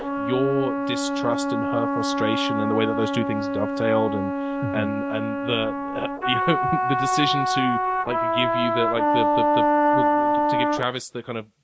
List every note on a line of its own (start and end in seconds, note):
0.00 6.21 C#4
6.21 8.06 F#4
8.07 8.96 E4
8.96 10.81 D4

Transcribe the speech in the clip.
your distrust and her frustration, and the way that those two things dovetailed, and Mm-hmm. and and the uh, you know the decision to like give you the like the the the was- to give Travis the kind of